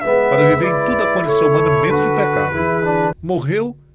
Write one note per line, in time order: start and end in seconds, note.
0.00 1.25 G#3
0.00 0.62 B3
0.00 1.24 B4
0.00 0.62 E5
0.62 1.87 E4
0.62 1.25 D5
1.24 1.87 A3
1.24 2.49 A4
1.24 1.89 C#5
1.87 2.49 D3
1.87 2.52 F#4
1.87 3.13 B4
2.51 3.13 E3
2.51 2.83 E4
2.51 3.13 G#4
2.83 3.13 D4